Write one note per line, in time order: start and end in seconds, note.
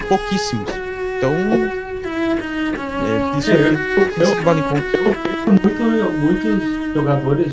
0.00 0.68 G#4
0.71 2.04 F#4
2.04 2.38 E4
2.40 2.74 D#4
2.76 3.42 C#4
3.42 3.74 D#4
3.74 4.08 F#4
4.09 4.42 G#4
4.42 4.76 C#4
4.78 5.12 F#4
5.14 5.47 E4
5.47 7.51 D#4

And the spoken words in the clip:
Pouquíssimos. Então, é, isso é, tem, tem que ser levado em conta. Eu muitos jogadores